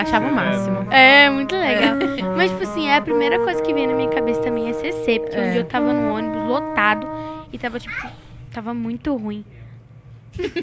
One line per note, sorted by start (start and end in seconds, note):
0.00 0.42 D#4
0.42 0.84 G3
0.84 1.72 G#3
1.73 2.17 C#4
2.19 2.61 F#3
2.61 3.05 G#3
3.07 3.49 A#3
3.49 5.70 D#3
5.74 6.15 D4
6.15 7.47 D#4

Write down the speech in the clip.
Achava o Isso é máximo. É, muito legal. Mas, tipo assim, é a primeira coisa que vem na minha cabeça também é CC. Porque um É. dia eu tava no ônibus lotado e tava, tipo, tava muito ruim.